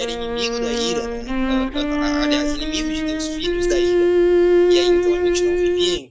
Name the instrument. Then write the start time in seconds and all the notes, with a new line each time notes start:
viola
0.00 A#3
1.27 C4
1.73 D4
2.59 D#4
3.43 F4